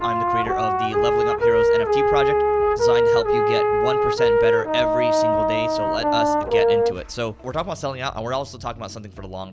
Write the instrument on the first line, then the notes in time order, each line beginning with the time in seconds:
trombone
0.00 F4
0.48 F#4
0.92 G#4
1.40 A#4
1.86 G#4
2.78 A#4
3.25 G#4
4.17 A#4
4.64 D#4
6.00 D4
6.47 A#3